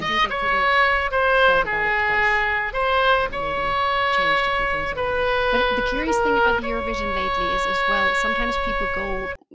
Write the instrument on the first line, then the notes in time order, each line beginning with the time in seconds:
oboe
0.01 D#5
0.29 C#5
1.11 C5
1.65 G#4
2.73 C5
3.32 C#5
4.95 B4
6.06 A#4
6.62 C#5